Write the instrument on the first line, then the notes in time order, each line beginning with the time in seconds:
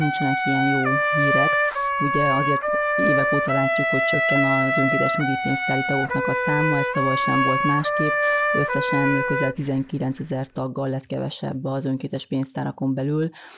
trumpet
0.00 F#5
0.84 D5
1.74 C#5
2.62 D5
3.48 E5
5.20 F#5
6.09 B4
6.94 C#5
7.83 D5
8.68 B4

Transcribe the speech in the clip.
nincsenek ilyen jó hírek. Ugye azért évek óta látjuk, hogy csökken az önkéntes nyugdíjpénztári tagoknak a száma, ez tavaly sem volt másképp. Összesen közel 19 ezer taggal lett kevesebb az önkéntes pénztárakon belül,